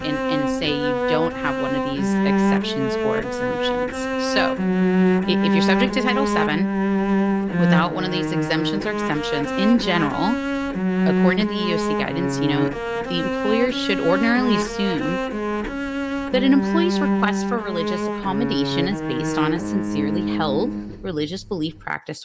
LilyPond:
\new Staff \with { instrumentName = "cello" } { \time 4/4 \tempo 4 = 92 c'4 b4 c'4 g4 | a4 b4 c'4 fis4 | g4 gis4 g4. f8 | dis4. gis8 ais8 c'8 gis8 cis'8~ |
cis'8 fis4 gis4 cis4 ais8 | c'4 cis'4 gis8 ais8 c'8 gis8 | cis'4 g2 gis4 | cis4 dis4 gis,2 | }